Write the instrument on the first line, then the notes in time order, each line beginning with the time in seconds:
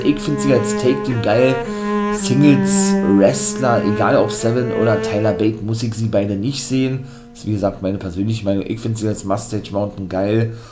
cello
0.00 G#3
1.13 A#3
1.65 G#3
2.19 G3
3.30 G#3
4.38 A3
5.47 A#3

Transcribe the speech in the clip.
ich finde sie als Take-Team geil. Singles, Wrestler, egal ob Seven oder Tyler Bate, muss ich sie beide nicht sehen. Das ist wie gesagt meine persönliche Meinung. Ich finde sie als Mustache Mountain geil